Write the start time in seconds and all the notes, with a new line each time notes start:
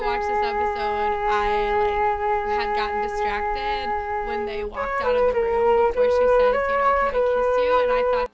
0.00 G#4
4.75 C#5
5.03 B4
5.33 A#4
5.95 B4
6.52 C#5
7.12 B4